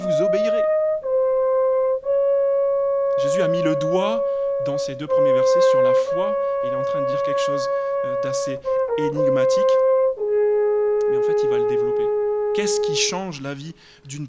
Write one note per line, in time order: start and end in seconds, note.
0.00 1.02 D#5
1.02 2.02 C5
2.02 5.07 C#5
5.07 6.05 C5
6.05 8.59 C#5
8.63 8.88 C5
8.88 9.14 A#4
9.15 10.17 C5
10.17 13.22 G#4